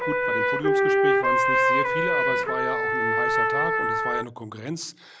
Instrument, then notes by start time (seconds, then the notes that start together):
trumpet
0.00 B4
0.64 G4
1.23 C5
1.83 B4
2.46 A4